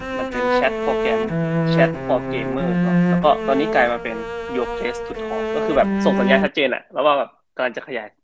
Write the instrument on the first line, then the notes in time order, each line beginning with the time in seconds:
cello
0.00 C4
0.32 B3
0.64 A3
1.29 E3
1.93 C3
2.59 F3
3.23 A3
3.86 A#3
5.14 A3
5.81 G3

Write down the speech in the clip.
มันเป็น chat for game chat for gamers เนาะแล้วก็ตอนนี้กลายมาเป็น your place to talk ก็คือแบบส่งสัญญาณชัดเจนอะแล้วว่าแบบกำลังจะขยาย